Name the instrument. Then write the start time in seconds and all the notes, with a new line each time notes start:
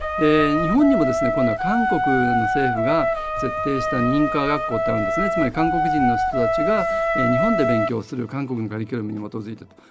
flute
0.00 D#5
0.78 E5
1.57 F#5
2.75 E5
3.14 D#5
4.70 E5
5.54 F#5
6.32 E5